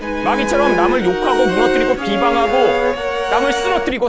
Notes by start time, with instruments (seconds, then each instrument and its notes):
0.00 cello G#3, viola D#4, violin B4 G#5
0.52 viola F4
0.96 cello D#4, violin A#4 F#5
1.03 viola F#4
1.48 violin C5
1.95 cello C#4, viola G#4, violin C#5 F5
2.48 cello B3
2.94 cello A#3, viola A#4, violin F#5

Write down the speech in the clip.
마귀처럼 남을 욕하고 무너뜨리고 비방하고 남을 쓰러뜨리고